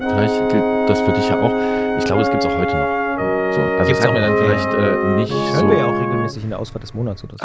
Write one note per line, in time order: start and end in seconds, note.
0.00 2.11 C4
0.00 2.11 D#4
0.00 3.15 G#4
0.00 2.11 F#5
2.11 4.21 C#4
2.11 3.19 C#4
2.11 3.17 F5
3.15 4.23 F#3
3.15 4.21 A#4
3.15 5.28 D#5
4.23 5.28 G#3
4.23 5.28 C4
4.23 4.75 G#4
4.76 5.29 F#4
5.28 6.33 C#3
5.28 6.33 G#3
5.28 6.34 F4
5.28 6.34 C#5